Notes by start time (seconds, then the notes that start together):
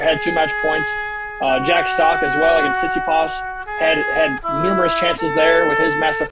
0.00 G#4
1.46 F#4
3.66 G#4
4.42 E4
5.18 A4